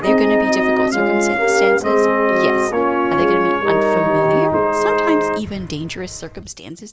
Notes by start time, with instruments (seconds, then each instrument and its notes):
0.00 tuba C4, trombone D#4, horn G#4, trumpet D#5
0.47 horn F#4
0.91 trombone G#3, tuba C#4, horn F4, trumpet F5
1.36 trombone A#3, horn G4
1.81 tuba G#3, trombone C4, horn G#4, trumpet D#5
2.27 horn F#4
2.70 tuba A#3, trombone C#4, horn F4, trumpet C#5
3.17 tuba G#3
3.61 tuba G3, trombone D#4, horn A#4
4.05 tuba D#3, horn G4
4.51 tuba G#3, horn G#4, trumpet C5